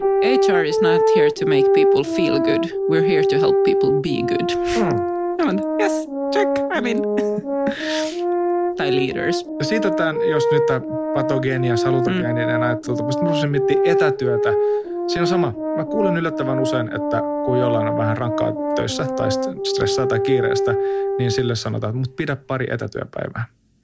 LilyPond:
\new Staff \with { instrumentName = "horn" } { \time 4/4 \tempo 4 = 89 g'4 a'4 g'4 e'4 | g'2 f'2 | dis'4 cis'4 gis4 cis'8 dis'8 | f'4 fis'8 f'8 dis'4 ais'4 |
dis'4 f'4 dis'4 d'4 | g'4 gis'4 f'4 dis'8 d'8 | dis'4 d'2 dis'8 d'8 | c'4 g'2. | }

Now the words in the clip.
HR is not here to make people feel good. We're here to help people be good. Mm. Ja yes, check, I mean. tai leaders. Ja siitä tämän, jos nyt tämä patogeeni ja salutogeeninen mm. ajattelu, mä rupesin miettimään etätyötä. Siinä on sama. Mä kuulen yllättävän usein, että kun jollain on vähän rankkaa töissä tai stressaa tai kiireestä, niin sille sanotaan, että mut pidä pari etätyöpäivää.